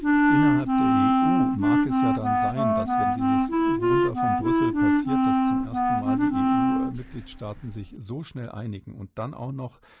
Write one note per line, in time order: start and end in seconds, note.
0.00 0.63 D4
0.63 1.58 C4
1.58 1.86 D4
1.86 2.18 C4
2.20 2.52 B3
2.53 2.84 A3
2.84 3.16 B3
3.16 3.48 C4
3.48 3.78 E4
3.78 4.10 F4
4.11 4.41 B3
4.41 4.72 E4
4.72 5.03 D4
5.03 5.66 C4
5.71 6.02 B3
6.02 6.17 C4
6.17 6.29 D4
6.29 6.92 C4